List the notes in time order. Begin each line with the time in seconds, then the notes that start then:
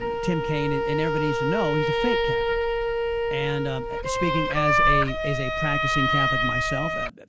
0.00 A#4
4.04 C5
4.54 D5
5.06 D#5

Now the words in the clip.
know, Tim Kaine, and everybody needs to know he's a fake Catholic. And uh, speaking as a as a practicing Catholic myself, uh,